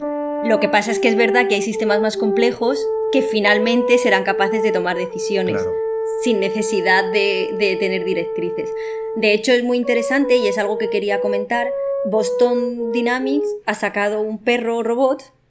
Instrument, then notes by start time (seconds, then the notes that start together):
horn
0.00 D4
0.85 G4
1.70 A4
2.12 G4
2.57 A4
3.42 B4
4.25 A4
4.89 B4
5.09 A4
9.82 C#5
10.20 B4
10.63 A#4
11.07 B4
11.50 C#5
12.13 B4
12.76 A#4
13.19 G#4